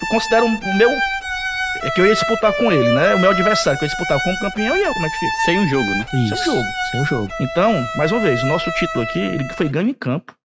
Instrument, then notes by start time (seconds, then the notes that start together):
violin
0.00 A5
0.61 G5
1.21 F#5
1.80 E5
2.43 D5
3.03 E5
3.64 F#5
4.57 G5
4.83 A5
5.73 G5
6.07 F#5
7.29 E5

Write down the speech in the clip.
Tu considera o meu é que eu ia disputar com ele, né? O meu adversário que eu ia disputar como campeão e eu, como é que fica? Sem um jogo, né? Isso. Sem um jogo. Sem um jogo. Então, mais uma vez, o nosso título aqui, ele foi ganho em campo.